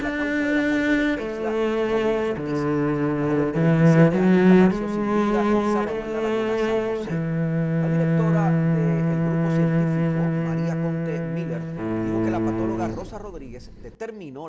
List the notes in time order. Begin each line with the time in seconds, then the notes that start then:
0.00 D4
1.18 A3
2.36 D3
3.53 E3
4.12 F#3
4.70 G#3
5.87 A3
7.09 E3
11.77 A2